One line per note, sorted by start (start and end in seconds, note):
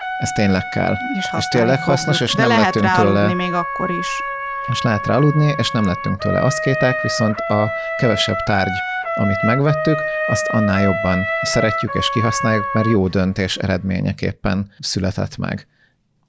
0.00 2.26 F#5
2.27 6.19 C#5
6.19 7.32 D#5
7.36 8.48 E5
8.48 9.04 F#5
9.04 9.61 E5
9.65 10.73 D#5
10.73 11.87 E5
11.87 13.00 C#5